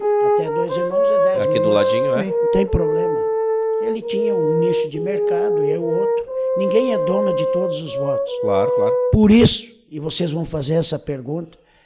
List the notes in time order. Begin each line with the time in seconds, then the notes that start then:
0.00 G#4
0.44 A#4
0.68 C5
0.90 C#5
1.34 C5
2.26 A#4
2.67 A4
4.01 A#4
4.93 G#4
5.79 A#4
6.26 C5
7.85 C#5
8.27 B4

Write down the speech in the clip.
até dois irmãos é 10 Aqui minutos. do ladinho, é? Sim. Não tem problema. Ele tinha um nicho de mercado e eu outro. Ninguém é dono de todos os votos. Claro, claro. Por isso, e vocês vão fazer essa pergunta,